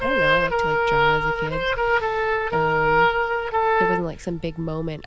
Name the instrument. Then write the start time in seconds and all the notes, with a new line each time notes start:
oboe
0.00 C5
0.50 A#4
1.50 C5
1.76 A#4
2.00 A4
2.51 A#4
3.52 A4